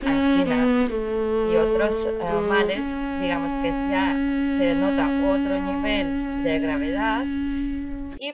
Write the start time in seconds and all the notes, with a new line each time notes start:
0.02 C#4
0.45 B3
0.90 A3
2.27 G#3
2.75 C#4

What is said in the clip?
angina y otros eh, males, digamos que ya se nota otro nivel de gravedad, y